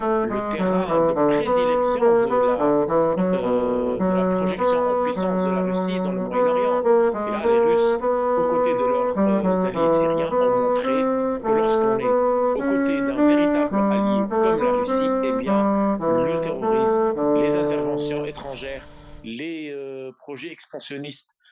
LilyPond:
\new Staff \with { instrumentName = "bassoon" } { \time 4/4 \tempo 4 = 105 a8 gis8 fis8 e8 d8 b4 ais8 | b8 d8 e8 fis8 b,4 fis4 | b4 fis2 b4 | ais8 gis8 ais4 b2 |
g8 fis8 e4 b4 c'4 | a4 b4 cis'4 d'4 | g4 a8 b8 c'4 g4 | e4 a4 d2 | }